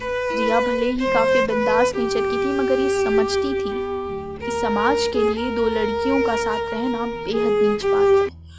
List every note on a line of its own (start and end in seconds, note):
0.00 0.96 B4
0.99 1.48 C5
1.48 1.93 B4
1.93 4.37 G4
4.40 5.13 A#4
5.13 5.36 G#4
5.36 7.31 A#4
7.31 7.80 G#4
7.82 8.29 G4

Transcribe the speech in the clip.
रिया भले ही काफ़ी बिंदास नेचर की थी, मगर ये समझती थी कि समाज के लिए दो लड़कियों का साथ रहना बेहद नीच बात है,